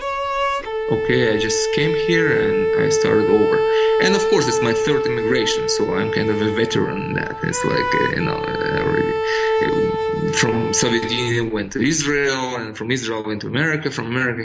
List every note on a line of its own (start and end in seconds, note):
0.00 0.62 C#5
0.65 7.51 A4
7.51 8.13 B4
8.19 11.31 A4